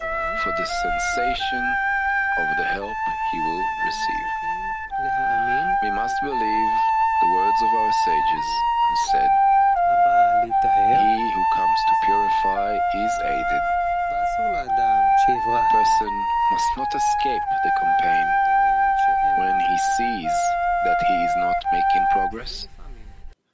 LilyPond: \new Staff \with { instrumentName = "flute" } { \time 4/4 \tempo 4 = 86 e''4 f''4 g''2 | a''2. g''4~ | g''4 a''2. | ais''4 g''4 f''4 g''4 |
a''2 f''2~ | f''4 g''4 a''4 ais''4 | gis''4 g''2.~ | g''4 f''2 g''4 | }